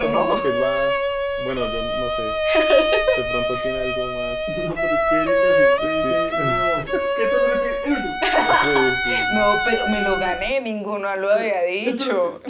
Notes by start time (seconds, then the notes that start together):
0.00 C#5
1.56 D#5
4.76 E5
5.26 C#5
5.78 D#5
6.30 E5
6.86 C#5
7.89 F#5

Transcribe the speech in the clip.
turno. porque es la... Bueno, yo no sé. De pronto tiene algo más... No, pero es que Erika siempre Es que- dice como, ¿qué turno se pide? El último. Sí, sí. No, pero me lo gané, ninguno lo había dicho.